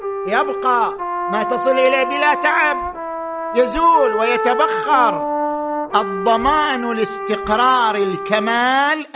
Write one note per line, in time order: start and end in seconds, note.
0.00 0.98 G4
0.98 2.94 F4
2.94 3.92 E4
3.93 4.90 A4
4.90 5.88 D4
5.91 8.59 G4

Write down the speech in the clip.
يبقى. ما تصل إليه بلا تعب؟ يزول ويتبخر. الضمان لاستقرار الكمال